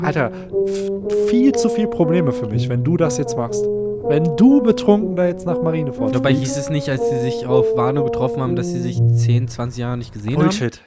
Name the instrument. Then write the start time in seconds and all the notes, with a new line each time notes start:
tuba
0.00 F#3
0.51 G3
1.03 G#3
1.51 A#3
2.02 B3
2.53 B2
3.02 B3
3.25 A#3
3.48 G#3
4.03 A#3
4.48 B3
4.99 F#3
5.47 B3
5.97 C4
6.47 C#4
6.97 A#3
7.48 A3
7.95 A#3
8.45 F3
8.94 A#2